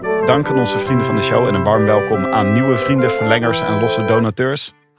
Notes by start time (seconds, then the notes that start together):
0.00 F#3 A3 A4 D5
0.22 C5
0.41 G3 D4 G4 B4
0.86 C3 E4 C5
1.68 G3 G4 B4 D5
2.12 C4 C5 E5
2.77 B3
2.96 A3 C4 F5
3.20 D4
3.40 E3 E4 B4 G5
3.82 A3 C5
4.03 B4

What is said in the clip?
Dank aan onze vrienden van de show en een warm welkom aan nieuwe vrienden, verlengers en losse donateurs.